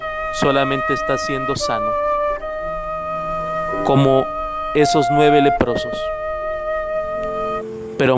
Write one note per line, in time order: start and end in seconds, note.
0.00 1.57 D#5
1.59 2.39 D5
2.39 4.78 D#5
4.78 5.58 F5
5.64 7.61 D#5